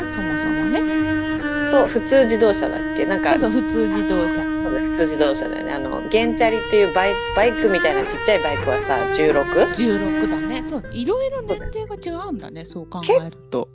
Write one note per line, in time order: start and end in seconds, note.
0.00 1.40 D#4
1.40 1.87 D4
1.87 6.48 D#4
6.48 7.41 A#4
7.44 7.67 D#4
7.67 7.89 F4
7.89 8.01 G4
8.05 8.15 G#4
8.15 8.61 A#4
8.63 8.82 G#4
8.82 9.29 G4
9.33 9.76 F4
9.76 10.69 D#4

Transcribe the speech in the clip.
そもそもねそう普通自動車だっけ？なんかそうそう普通自動車。普通自動車だよね。あのゲンチャリっていうバイバイクみたいなちっちゃいバイクはさ 16? 16だね。そういろいろ年齢が違うんだねそう考えると。